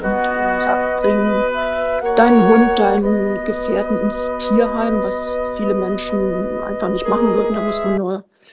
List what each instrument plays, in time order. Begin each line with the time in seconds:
0.00 bassoon B3, clarinet B3, oboe F#4, flute D#5
1.01 clarinet F#4, oboe B4
1.53 flute E5
2.00 bassoon A#3, oboe C#5, flute F#5
2.99 bassoon B3, oboe B4, flute D#5
7.02 bassoon A#3, clarinet G#4
7.50 bassoon G#3, flute E5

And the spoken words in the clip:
und in den Sack bringen deinen Hund, deinen Gefährten ins Tierheim, was viele Menschen einfach nicht machen würden. Da muss man nur